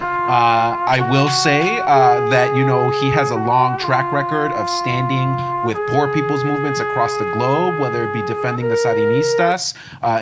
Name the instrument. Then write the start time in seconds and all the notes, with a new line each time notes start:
trombone
0.00 F4
0.98 F#4
1.91 G#4
3.34 F#4
3.81 F4
5.74 G#4
8.60 A#4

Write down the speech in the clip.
Uh, I will say uh, that you know he has a long track record of standing with poor people's movements across the globe, whether it be defending the Sandinistas uh,